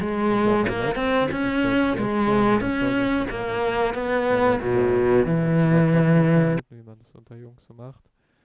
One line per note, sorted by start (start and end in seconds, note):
0.00 0.66 G#3
0.68 0.95 A#3
0.95 1.28 C4
1.31 1.97 C#4
1.97 2.60 G#3
2.60 3.26 C#4
3.30 3.94 A#3
3.94 4.60 B3
4.61 5.25 B2
5.25 6.57 E3